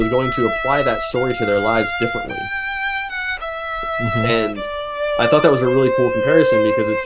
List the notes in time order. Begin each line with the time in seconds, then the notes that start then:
0.00 E5
1.14 F5
2.28 G5
3.09 F#5
3.40 E5
4.55 D5
5.64 C5